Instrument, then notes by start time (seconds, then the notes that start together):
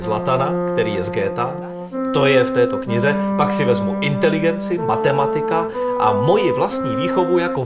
bassoon
0.00 F3
1.90 C4
2.85 G3
4.76 A3
5.71 B3
6.69 C4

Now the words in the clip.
Zlatana, který je z Geta, to je v této knize, pak si vezmu inteligenci, matematika a moji vlastní výchovu jako